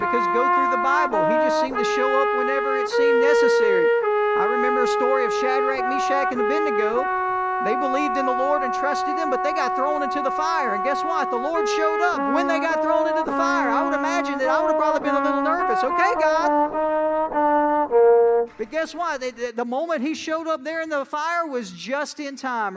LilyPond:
\new Staff \with { instrumentName = "trombone" } { \time 4/4 \tempo 4 = 104 f'2 dis'4 gis'4~ | gis'4 ais'2 gis'4~ | gis'2 fis'4 gis'4 | fis'1~ |
fis'1 | gis'4 cis'4 dis'4 cis'4~ | cis'4 dis'4 cis'4 fis'8 f'8 | dis'8 d'8 dis'4 d'4 ais4 | }